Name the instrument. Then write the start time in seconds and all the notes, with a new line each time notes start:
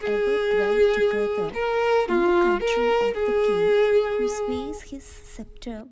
violin
0.00 G#4
1.53 A#4
2.08 F4
2.60 A#4
3.14 G#4